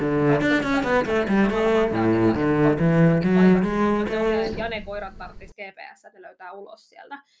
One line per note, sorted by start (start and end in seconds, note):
0.00 0.41 D3
0.41 0.62 D4
0.63 0.83 C#4
0.83 1.05 B3
1.05 1.27 A3
1.28 1.49 G3
1.49 1.91 A3
1.91 2.34 A2
2.34 2.77 D3
2.79 3.22 E3
3.23 3.62 F#3
3.62 4.05 G#3
4.09 4.52 A3